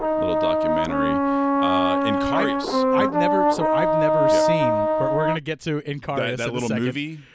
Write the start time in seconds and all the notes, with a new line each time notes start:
0.00 D#4
0.88 C#4
2.70 C4
3.11 D4
3.60 D#4